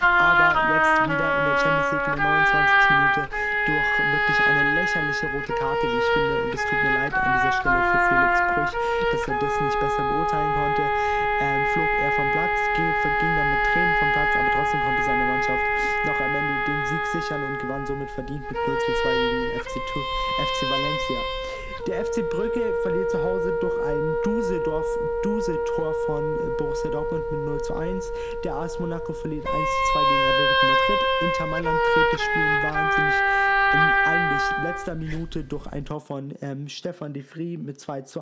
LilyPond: \new Staff \with { instrumentName = "oboe" } { \time 4/4 \tempo 4 = 55 f'8 dis'8 cis'4 g'4 gis'4~ | gis'4 ais'4 gis'8 fis'8 f'4 | ais'8 gis'2.~ gis'8~ | gis'1~ |
gis'4 ais'4 c''2 | ais'1~ | ais'2. c''4~ | c''4 ais'8 gis'8 g'2 | }